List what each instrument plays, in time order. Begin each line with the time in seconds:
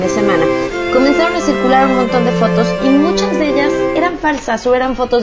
0.00 cello C3, viola E4, violin G4 C5
0.70 cello A3, viola F4, violin C5 F5
1.38 cello G3, viola G4, violin E5
2.07 cello F3, viola A4, violin D5
2.77 cello G3, viola G4
3.14 violin B4
3.29 viola F4
3.43 cello C3, viola E4, violin G4 C5